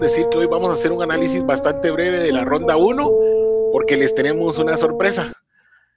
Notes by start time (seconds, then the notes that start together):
0.00 A#3
1.14 C4
1.52 C#4
2.29 C4
2.62 A#3
3.03 A3
4.54 A#3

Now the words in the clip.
decir que hoy vamos a hacer un análisis bastante breve de la ronda 1, porque les tenemos una sorpresa